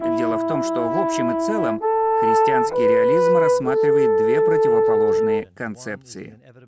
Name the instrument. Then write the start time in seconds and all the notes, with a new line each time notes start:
horn
0.00 E4
1.80 A4
2.71 B4
3.64 A4